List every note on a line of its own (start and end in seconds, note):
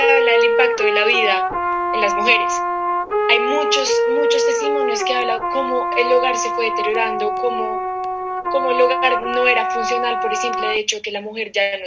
0.00 0.77 A#4
0.78 1.12 G#4
1.12 1.51 F#4
1.53 3.07 F4
3.10 3.86 G#4
3.86 4.62 A#4
4.62 5.00 G#4
5.00 5.38 F#4
5.41 6.92 F4
6.92 8.44 F#4
8.44 9.21 F4
9.22 10.76 F#4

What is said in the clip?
habla del impacto de la vida en las mujeres hay muchos, muchos testimonios que hablan cómo el hogar se fue deteriorando, cómo, cómo el hogar no era funcional por el simple hecho que la mujer ya no